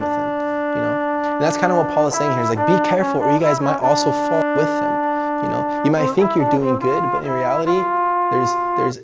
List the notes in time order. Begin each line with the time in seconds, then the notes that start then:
0.00 D4
2.13 E4
2.56 D4
2.98 C#4
3.20 D4
3.41 E4
3.60 C#4
3.82 D4
5.95 C4
6.20 E4
6.39 D4
6.60 C4
6.80 F4
7.23 E4
7.65 F4